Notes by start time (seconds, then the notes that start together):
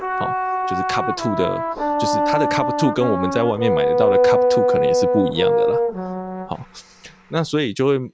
0.00 F#4
1.17 E4
1.78 D4
2.96 C#4
3.55 B3
5.33 A#3
5.92 F#3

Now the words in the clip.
好。就是 Cup Two 的，就是它的 Cup Two 跟我们在外面买得到的 Cup Two 可能也是不一样的啦。好，那所以就会